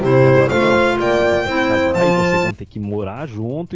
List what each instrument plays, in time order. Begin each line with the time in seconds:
0.00 double bass C3, clarinet E4, horn G4, violin C5
0.47 double bass A3, clarinet F4, horn C5, violin F5
0.98 double bass A#3, horn D5, violin G5
1.45 double bass C4, clarinet E4, horn C5
1.94 double bass F3, clarinet F4, violin A5